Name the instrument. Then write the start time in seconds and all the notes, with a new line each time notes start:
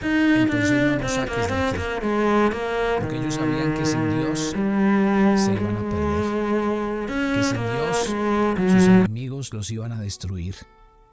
cello
0.02 D#4
0.48 D4
1.02 C4
1.27 A#3
1.49 C4
1.76 A#3
2.01 G#3
2.52 A#3
3.01 D#3
4.54 G3
5.58 G#3
7.08 C#4
7.55 A#3
8.05 G#3
8.57 F#3